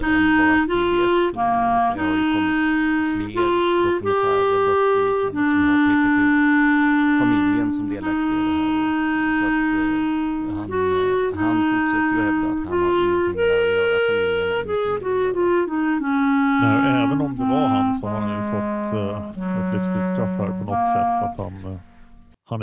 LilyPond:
\new Staff \with { instrumentName = "clarinet" } { \time 4/4 \tempo 4 = 90 dis'4 f'4 ais4 dis'4~ | dis'4 f'4 g'2 | d'1 | dis'1 |
fis'4 dis'2 f'4 | ais'2 gis'8 fis'8 f'8 dis'8 | cis'2 c'4 gis4~ | gis4 fis2 ais4 | }